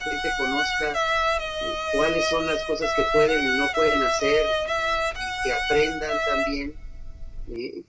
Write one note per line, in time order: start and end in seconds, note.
0.00 0.94 F#5
0.94 1.38 E5
1.38 2.79 D#5
2.81 3.27 E5
3.27 3.74 F#5
3.74 4.20 E5
4.20 4.67 D#5
4.67 5.13 E5
5.15 6.07 F#5
6.07 6.54 E5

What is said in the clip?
gente conozca eh, cuáles son las cosas que pueden y no pueden hacer y, que aprendan también eh,